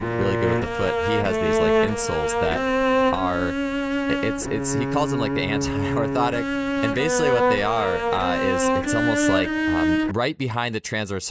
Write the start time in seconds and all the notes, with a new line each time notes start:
0.01 A#2
0.62 A#3
1.26 A3
1.89 A#3
2.54 C4
3.14 C#4
4.45 C#3
6.33 C#4
6.97 B3
7.58 A#3
8.20 C4
8.84 D4
9.44 D#4